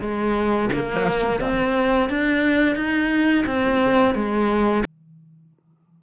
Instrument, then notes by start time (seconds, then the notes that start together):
cello
0.00 G#3
0.72 A#3
1.40 C4
2.09 D4
2.75 D#4
3.46 C4
4.14 G#3